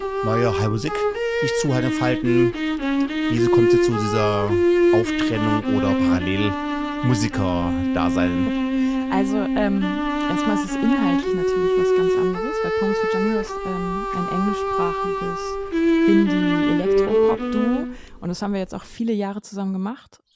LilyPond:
\new Staff \with { instrumentName = "viola" } { \time 4/4 \tempo 4 = 107 g'4. gis'8 ais'4 dis'4 | f'8 dis'8 cis'8 dis'8 f'4 gis'4 | f'4 dis'8 d'8 c'4 d'4~ | d'4 c'2.~ |
c'4. d'4. cis'4 | fis'2 a'2 | g'1 | e'4 d'4 g8 a8 b4 | }